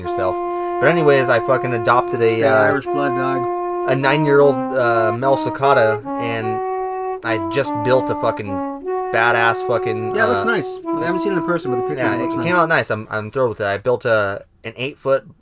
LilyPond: \new Staff \with { instrumentName = "saxophone" } { \time 4/4 \tempo 4 = 150 f'1~ | f'2 g'4 f'4~ | f'2 dis'4 c'4 | f'4 dis'4 gis'4 cis'4 |
fis'2 e'4 d'4~ | d'4 cis'4 fis'2~ | fis'2. e'4~ | e'4 fis'4 e'2 | }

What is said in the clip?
yourself. But anyways, I fucking adopted a uh, Irish blood dog. a nine year old uh, Mel Cicada, and I just built a fucking badass fucking. Yeah, it looks uh, nice. I haven't seen it in person, but the picture Yeah, it it looks nice. came out nice. I'm I'm thrilled with it. I built a an eight foot